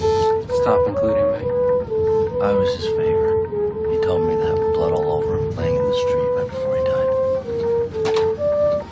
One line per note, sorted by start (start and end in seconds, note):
0.00 0.46 A4
0.48 0.91 B4
0.91 1.38 C#5
1.40 1.86 B4
1.88 2.31 A4
2.31 2.77 B4
2.79 3.49 A4
3.49 3.72 G#4
3.72 5.57 A4
5.57 6.50 B4
6.51 7.44 C5
7.44 7.91 A#4
7.91 8.37 A4
8.37 8.82 D5